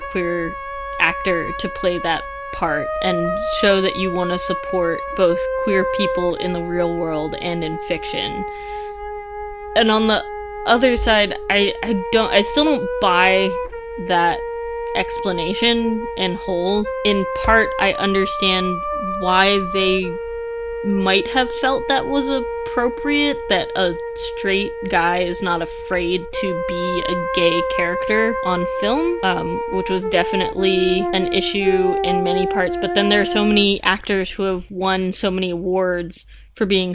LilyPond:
\new Staff \with { instrumentName = "flute" } { \time 4/4 \tempo 4 = 57 cis''2~ cis''8 dis''4 cis''8~ | cis''4 c''4 gis'2~ | gis'2. ais'4 | b'4 ais'2. |
c''4 d''2 ais'4~ | ais'1~ | ais'4 c''2~ c''8 ais'8~ | ais'8 a'8 f'4 g'4 f'4 | }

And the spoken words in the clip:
queer actor to play that part and show that you want to support both queer people in the real world and in fiction and on the other side i i don't i still don't buy that explanation in whole. In part i understand why they might have felt that was appropriate that a straight guy is not afraid to be a gay character on film um, which was definitely an issue in many parts. But then there are so many actors who have won so many awards for being